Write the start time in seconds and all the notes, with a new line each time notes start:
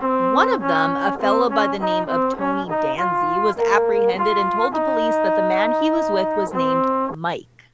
0.00 C4
0.59 C#4
1.19 C4
1.48 C#4
1.81 D#4
2.07 C4
2.37 C#4
2.69 D#4
2.97 F4
3.56 A#3
4.18 F4
4.72 D#4
6.53 C4